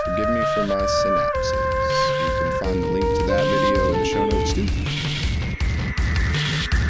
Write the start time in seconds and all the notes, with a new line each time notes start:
0.00 D#5
0.67 D5
1.32 C5
2.63 A#4
3.27 C5
3.92 A4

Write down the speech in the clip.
Forgive Me for My Synapses. You can find the link to that video in the show notes too.